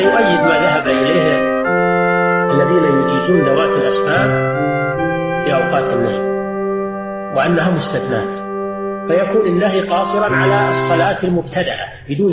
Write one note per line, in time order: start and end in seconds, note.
0.00 0.83 B3
0.00 0.82 D4
0.00 0.83 D5
0.00 0.42 G5
0.42 0.84 F5
0.84 1.65 C4
0.84 1.64 G4
0.84 3.30 C5
0.84 1.64 D#5
1.64 3.29 F3
1.64 3.28 A4
1.64 2.46 F5
2.47 4.12 D5
3.29 4.11 G3
3.29 9.86 G4
3.29 4.12 B4
4.12 4.53 C3
4.12 6.60 C5
4.12 4.53 E5
4.53 4.94 D3
4.53 4.94 F5
4.96 5.35 E3
4.96 5.76 G5
5.35 5.75 F3
5.75 10.27 G3
5.75 10.28 D5
6.60 10.27 B4
9.87 10.28 F4
10.27 11.10 C3
10.27 11.11 E4
10.27 11.09 G4
10.27 11.10 C5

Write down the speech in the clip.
يؤيد ما ذهب إليه الذين يجيزون ذوات الأسباب في أوقات النهي وأنها مستثنات فيكون النهي قاصرا على الصلاة المبتدأة بدون